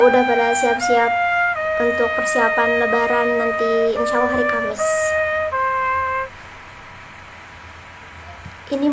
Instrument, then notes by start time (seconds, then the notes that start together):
trumpet
0.00 G5
0.80 F5
1.55 D#5
3.95 D5
4.77 D#5
5.51 C5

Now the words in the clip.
udah pada siap-siap untuk persiapan lebaran nanti insya Allah hari Kamis. Ini